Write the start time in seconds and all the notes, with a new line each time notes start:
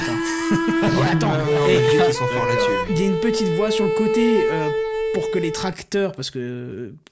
0.00 E4
1.44 A4
2.14 B4
2.86 A4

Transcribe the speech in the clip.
hein. Attends. Il y a une petite voie sur le côté euh, pour que les tracteurs, parce que